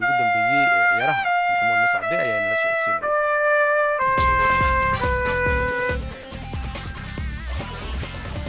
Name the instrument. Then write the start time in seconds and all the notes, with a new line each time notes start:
trumpet
0.00 F5
1.00 G5
1.25 F5
2.01 E5
3.01 D5
3.98 C5
5.00 B4